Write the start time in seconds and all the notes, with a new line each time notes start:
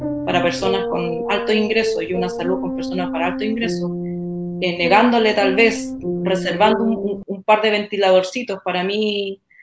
0.00 D4
0.31 C4
0.62 A#3
1.78 A3
2.14 A#3
2.41 C4
3.62 F3
4.81 B3
5.40 C4
6.02 F3
6.61 G3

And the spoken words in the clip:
para personas con alto ingreso y una salud con personas para alto ingreso, eh, negándole tal vez, reservando un, par de ventiladorcitos para mí,